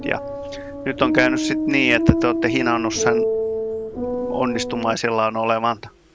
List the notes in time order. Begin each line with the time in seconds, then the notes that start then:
0.00 C#4
0.99 D#4
1.96 E4
2.95 A3
3.95 B3